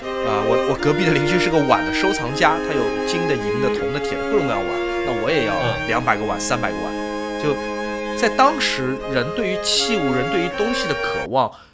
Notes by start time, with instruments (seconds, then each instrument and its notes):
0.00 cello C4, viola G4, violin C5 D#5
0.77 cello D4, viola F4, violin A#4 F5
1.51 cello D#4, viola D#4, violin G5
2.25 cello C4, violin G#4 G#5
3.39 cello G#3
3.76 viola C#4, cello C#4, violin F5
4.51 cello A#3, viola F4, violin C#5
5.28 cello D#3, viola D#4, violin G5
5.99 cello G#3, violin C5 G#5
9.00 viola G#4, violin D#5
9.75 cello C#4, violin C#5 F5
10.52 cello C4, viola A#4, violin G5
10.90 cello A#3